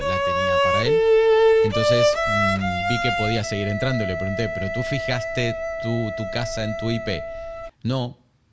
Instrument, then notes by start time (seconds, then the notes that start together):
violin
0.00 C#5
0.84 A4
1.71 D5
2.15 E5
2.60 F5
3.42 E5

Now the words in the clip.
la tenía para él. Entonces mm, vi que podía seguir entrando y le pregunté, ¿pero tú fijaste tu, tu casa en tu IP? No.